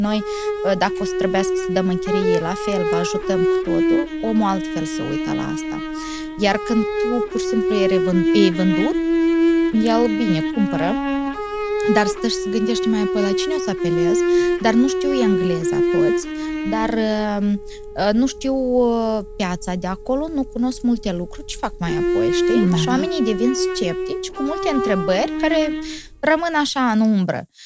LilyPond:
\new Staff \with { instrumentName = "viola" } { \time 4/4 \tempo 4 = 74 gis'4 fis'4. gis'16 a'16 gis'4 | fis'8 e'8 dis'2. | gis'4 fis'4 e'8 dis'8 e'4 | dis'4 cis'4 gis'4 fis'4~ |
fis'4 f'4 fis'4~ fis'16 f'8. | dis'4 gis'2.~ | gis'2. f'4 | fis'2 g'4 dis'4 | }